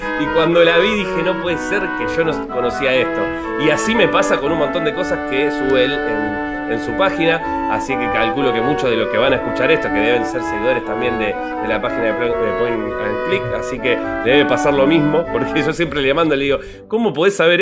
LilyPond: <<
  \new Staff \with { instrumentName = "flute" } { \time 4/4 \tempo 4 = 122 b'4 cis''2 b'4~ | b'4 e''2 cis''4 | d''4 e''4 fis''2~ | fis''2~ fis''8 g''8 a''4 |
g''4 fis''4 d''4 e''4 | fis''4 gis''4 fis''2 | e''2 dis''2 | e''4 fis''4 e''2 | }
  \new Staff \with { instrumentName = "oboe" } { \time 4/4 gis'8 ais'8 b'4 ais'4 fis'4~ | fis'4 e'8 fis'8 gis'4 a'4~ | a'8 gis'8 a'2.~ | a'1 |
d''4 cis''4 b'4 a'4~ | a'4 gis'4 cis''4 b'8 a'8 | gis'4 cis''4 b'2 | a'8 g'8 fis'4 b'4 a'8 g'8 | }
  \new Staff \with { instrumentName = "clarinet" } { \time 4/4 dis'4 gis'4 fis'8 e'8 dis'4~ | dis'8 cis'8 b4 e'2 | d'4 cis'4 d'2~ | d'2. e'4 |
d'8 e'8 fis'2 e'4 | d'8 e'2~ e'8 dis'4 | e'4 fis'2. | e'4 d'2 cis'4 | }
  \new Staff \with { instrumentName = "bassoon" } { \time 4/4 gis4 e4 fis4 b,4 | b8 a8 gis4 e4 a4 | b4 a4 d'2 | d2 d'4 cis'4 |
b4 ais4 b4 cis'4 | d'4 e'4 a4 b4 | cis'8 b8 ais4 b2 | cis'4 d'4 g4 a4 | }
>>